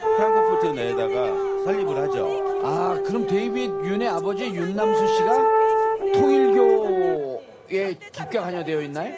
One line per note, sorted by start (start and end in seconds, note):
0.02 0.79 A4
0.79 4.79 G4
4.79 5.99 A4
6.00 6.80 G4
6.84 7.17 F#4